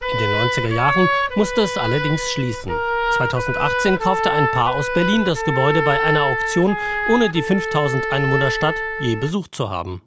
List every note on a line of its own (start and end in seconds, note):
0.01 0.68 B4
0.70 1.30 C#5
1.30 2.63 B4
2.68 3.34 A#4
3.35 3.99 B4
3.99 4.65 A4
4.65 5.32 B4
5.35 6.66 A4
6.66 7.33 G#4
7.34 9.32 A4